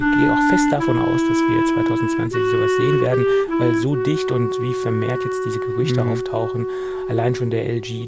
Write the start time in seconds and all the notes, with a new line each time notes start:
0.00 D4
0.77 E4
2.30 F#4
3.08 G4
3.47 E4
3.85 F#4